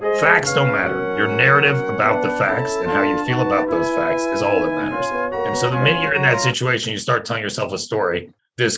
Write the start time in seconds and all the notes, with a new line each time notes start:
0.00 G#3 G#4 C5 D#5
0.41 C#3 C#4 B4 F5
0.83 F#3 A#4 F#5
2.02 B3 D4 B4
2.46 C#4 E4 A4 A5
2.85 D4 F4
3.25 D#4 F#4 B4
3.67 E4 G#5
4.48 D#4
4.89 C#4 F4 C#5
5.11 B3
5.31 A#3 F#4 A#5
5.51 B3
5.69 C#4 F4 G#5
6.13 F#3 F#4 A#5
6.32 F4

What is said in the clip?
Facts don't matter. Your narrative about the facts and how you feel about those facts is all that matters. And so the minute you're in that situation you start telling yourself a story this